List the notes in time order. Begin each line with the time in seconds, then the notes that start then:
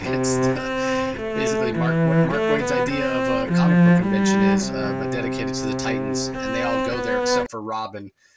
0.04 C3
0.56 C4
1.17 A3
1.75 E3
2.31 A3
2.59 B3
2.89 C4
3.49 F3
4.02 G3
4.60 C3
6.34 C4
6.93 B3